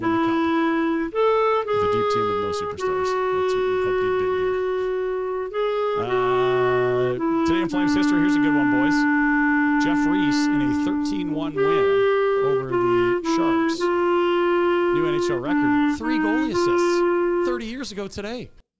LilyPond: \new Staff \with { instrumentName = "clarinet" } { \time 4/4 \tempo 4 = 109 e'2 a'4 gis'4~ | gis'4 fis'2.~ | fis'2 gis'4 fis'4~ | fis'4 e'4 d'2~ |
d'1~ | d'4 g'2 f'4 | e'4 f'2. | d'4 dis'4 f'2 | }